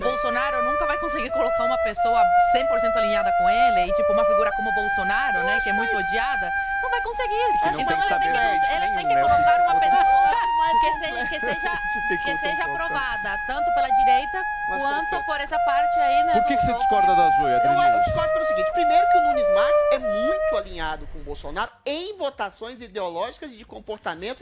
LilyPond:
\new Staff \with { instrumentName = "flute" } { \time 4/4 \tempo 4 = 93 d''2 e''4 f''4 | e''4 f''4 d''4 g''4~ | g''2. gis''4 | g''2 f''4 g''4 |
ais''4 gis''2.~ | gis''4 f''8 g''8 gis''2 | f''2 g''4 f''4 | dis''4 f''4 d''4 dis''4 | }